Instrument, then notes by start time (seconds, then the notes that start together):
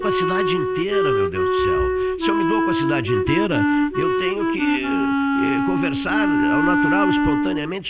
clarinet
0.00 F#4
0.88 G4
1.31 F#4
2.17 E4
3.04 F#4
3.25 E4
3.49 D4
3.91 F#4
4.35 E4
4.56 D4
4.79 C#4
6.07 D4